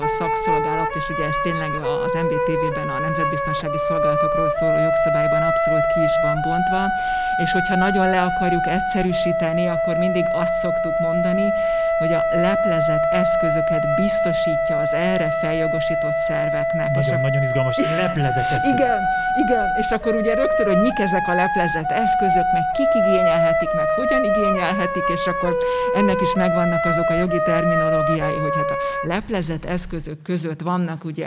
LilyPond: \new Staff \with { instrumentName = "flute" } { \time 4/4 \tempo 4 = 66 a'4 cis''4 b'4 cis''4 | d''4 e''2 fis''4~ | fis''2 e''2~ | e''1~ |
e''1 | fis''2 dis''4 gis''4 | fis''4 e''4 dis''4 cis''4 | b'4 e''4 dis''4 cis''4 | }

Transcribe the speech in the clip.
a szakszolgálat, és ugye ez tényleg az MBTV-ben a Nemzetbiztonsági Szolgálatokról szóló jogszabályban abszolút ki is van bontva, és hogyha nagyon le akarjuk egyszerűsíteni, akkor mindig azt szoktuk mondani, hogy a leplezett eszközöket biztosítja az erre feljogosított szerveknek. Nagyon, a... nagyon izgalmas, leplezett eszközök. Igen, igen, és akkor ugye rögtön, hogy mik ezek a leplezett eszközök, meg kik igényelhetik, meg hogyan igényelhetik, és akkor ennek is megvannak azok a jogi terminológiái, hogy hát a leplezett eszközök között vannak ugye